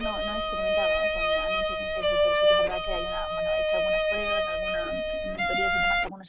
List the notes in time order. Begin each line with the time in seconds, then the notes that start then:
0.00 D#5
2.02 D5
2.70 D#5
5.37 F5